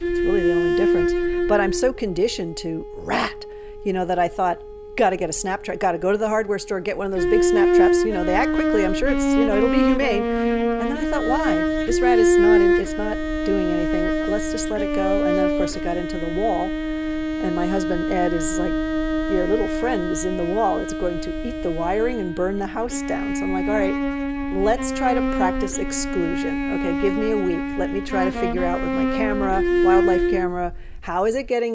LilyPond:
\new Staff \with { instrumentName = "viola" } { \time 4/4 \tempo 4 = 63 f'2 gis'2~ | gis'2.~ gis'8 f'8~ | f'8 dis'4 cis'8 c'8 ais4 dis'8~ | dis'8 f'4 dis'2 d'8~ |
d'8 dis'2.~ dis'8~ | dis'1 | cis'2 c'4 cis'4~ | cis'4. c'16 ais16 c'4 f'4 | }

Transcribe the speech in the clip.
It's really the only difference. But I'm so conditioned to rat, you know, that I thought, gotta get a snap trap, gotta go to the hardware store, get one of those big snap traps. You know, they act quickly. I'm sure it's, you know, it'll be humane. And then I thought, why? This rat is not in, it's not doing anything. Let's just let it go. And then of course it got into the wall. And my husband Ed is like, your little friend is in the wall. It's going to eat the wiring and burn the house down. So I'm like, all right, let's try to practice exclusion. Okay, give me a week. Let me try to figure out with my camera, wildlife camera, how is it getting